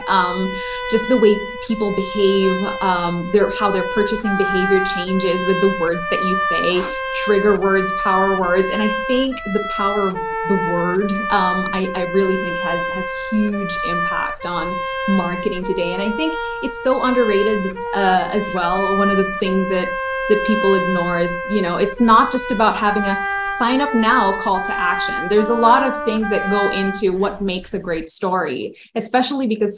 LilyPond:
\new Staff \with { instrumentName = "oboe" } { \time 4/4 \tempo 4 = 71 b'2 c''2 | b'4 g'4 c''4 d''4 | c''4 d''4 c''4 e''4 | a'4 d''4 c''2 |
d''4 c''4. ais'4. | c''4 ais'8 c''8 d''4 c''4~ | c''2 b'4 g'4 | a'4 g'4 d'4 g'4 | }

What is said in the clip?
Um, just the way people behave um, their how their purchasing behavior changes with the words that you say trigger words power words. And i think the power of the word um, I, I really think has has huge impact on marketing today. And i think it's so underrated uh, as well. One of the things that that people ignore is you know it's not just about having a sign up now call to action. There's a lot of things that go into what makes a great story, especially because